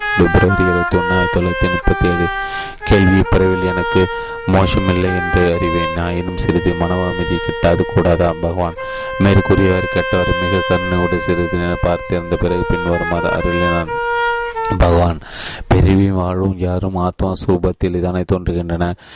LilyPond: \new Staff \with { instrumentName = "oboe" } { \time 4/4 \tempo 4 = 130 gis'8 g'8 f'4 ais'4 c''4 | g'2 gis'4 ais'4~ | ais'2 c''4 g'4 | c''4 ais'2.~ |
ais'2. c''4~ | c''1~ | c''2. ais'4 | gis'8 ais'8 c''4 ais'4. a'8 | }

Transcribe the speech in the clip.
பிப்ரவரி இருபத்தி ஒன்று ஆயிரத்தி தொள்ளாயிரத்தி முப்பத்தி ஏழு கேள்வி பிறவில் எனக்கு மோசமில்லை என்று அறிவேன். நான் இன்னும் சிறிது மன அமைதி கிட்டாது. கூடாதா பகவான். மேற்கூறியவர் கேட்டவர் மிக கருணையோடு சிறிது நேரம் பார்த்திருந்த பிறகு பின்வருமாறு அருளினான். பகவான் பெருவி வாழும் யாரும் ஆத்மா சுரூபத்தில் இதானே தோன்றுகின்றன.